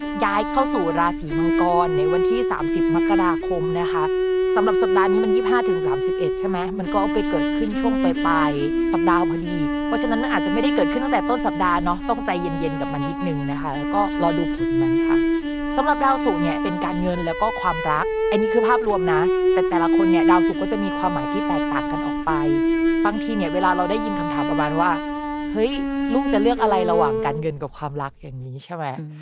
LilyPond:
\new Staff \with { instrumentName = "viola" } { \time 4/4 \tempo 4 = 70 d'4. e'8 fis'4 e'4 | fis'1 | d'4 c'8 d'8 e'4 d'4~ | d'2 cis'2 |
d'4 e'4 d'2 | b'4 a'4 fis'4 e'4 | d'2 e'4 d'4~ | d'2 cis'4 a4 | }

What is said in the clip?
ย้ายเข้าสู่ราศีมังกรในวันที่ 30 มกราคมนะคะ สำหรับสัปดาห์นี้มัน 25ถึง31 ใช่ไหมมันก็ไปเกิดขึ้นช่วงปลายๆสัปดาห์พอดี เพราะฉะนั้นมันอาจจะไม่ได้เกิดขึ้นตั้งแต่ต้นสัปดาห์เนาะต้องใจเย็นๆกับมันนิดนึงนะคะ แล้วก็รอดูผลมันค่ะสำหรับดาวศุกร์เนี่ยเป็นการเงินแล้วก็ความรัก อันนี้คือภาพรวมนะแต่แต่ละคนเนี่ยดาวศุกร์ก็จะมีความหมายที่แตกต่างกันออกไปบางทีเนี่ยเวลาเราได้ยินคำถามประมาณว่าเฮ้ยลุงจะเลือกอะไรระหว่างการเงินกับความรักอย่างนี้ใช่ไหมอื